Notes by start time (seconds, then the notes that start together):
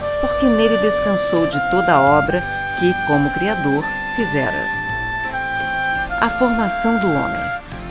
0.00 D5
1.52 F5
2.28 G5
3.80 A5
5.31 G5
6.08 F5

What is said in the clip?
porque nele descansou de toda a obra que, como Criador, fizera. A formação do homem.